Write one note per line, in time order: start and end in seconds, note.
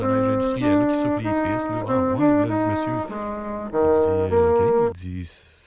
0.00 0.59 C4
0.59 1.21 D4
1.23 1.85 D#4
1.86 2.17 C4
2.17 2.47 D4
2.47 3.08 D#4
3.08 3.70 G#3
3.71 4.29 D#3
4.29 4.91 A#3